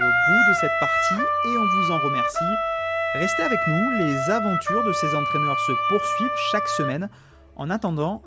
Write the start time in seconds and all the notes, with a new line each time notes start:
0.00 F5
0.58 E5
1.17 D5
2.34 E5
4.65 D5